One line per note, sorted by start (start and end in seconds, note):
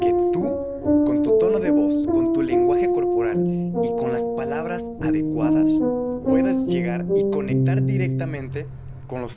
0.00 0.40 F4
0.40 0.82 C#4
0.84 1.26 D4
1.26 1.64 A3
1.64 2.06 D4
2.07 2.49 E4
2.50 3.32 F4
3.32 3.74 F3
3.74 4.99 A#3
5.00 5.40 D#3
5.40 5.80 D#4
5.80 6.21 B3
6.24 6.66 C4
6.66 7.08 F3
7.08 7.48 G3
7.48 8.31 C3